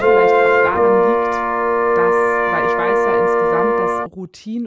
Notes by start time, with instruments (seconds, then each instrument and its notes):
0.00 tuba A3, trombone F4, horn C5, trumpet F5
0.71 tuba A#3, horn A#4, trumpet D5